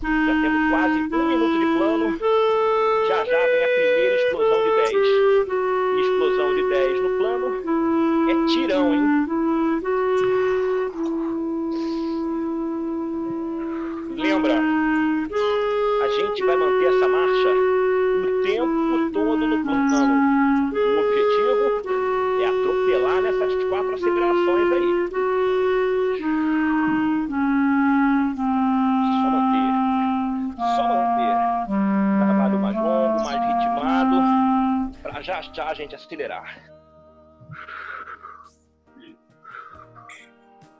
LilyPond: \new Staff \with { instrumentName = "clarinet" } { \time 4/4 \tempo 4 = 55 dis'4 e'4 a'4 b'4 | a'8 g'8 fis'2 e'4 | d'8 e'8 fis'4 e'2~ | e'4 dis'4 gis'4 fis'4~ |
fis'4 e'8 dis'8 cis'4 gis'4 | fis'2 f'4 fis'4 | dis'4 cis'4 c'2 | ais4 g4 a8 ais8 c'4 | }